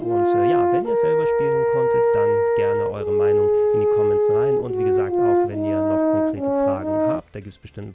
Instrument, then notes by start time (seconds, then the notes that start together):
horn
0.00 F4
0.84 A#4
2.96 G#4
4.65 F#4
5.07 F4
5.50 D#4
6.35 C#4
6.77 D#4